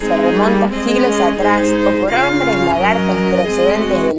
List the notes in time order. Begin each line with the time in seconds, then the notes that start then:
0.00 G#3 C4 D#4 G#4
0.35 G3 A#3
0.69 G#3 C4 G#4 D#5
1.04 C#4
1.36 G#2 D#4 C5
2.07 C#3 C#4 F4 F5
2.73 F#3 A#4 D#5
3.43 G#3 C4 G#4
3.79 F#4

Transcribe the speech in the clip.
se remonta siglos atrás o por hombres lagartos procedentes del